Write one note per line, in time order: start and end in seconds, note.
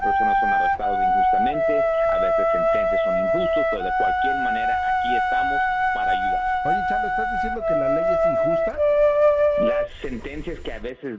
0.00 0.76 G5
0.76 1.52 F#5
1.52 3.77 E5
3.77 7.57 F#5
7.57 8.71 E5
8.75 9.89 D5